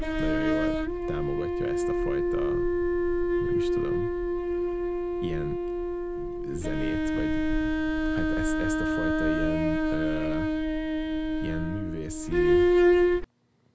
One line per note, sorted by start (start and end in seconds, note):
0.00 0.87 D#4
0.87 6.60 F4
6.63 12.31 D#4
12.31 13.19 F4